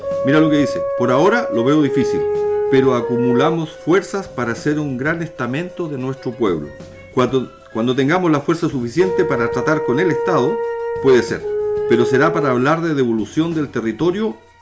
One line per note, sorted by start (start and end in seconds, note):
0.00 1.78 C#5
1.78 2.98 G#4
2.99 3.59 A#4
3.59 8.98 C5
8.98 11.38 A#4
11.39 12.59 G#4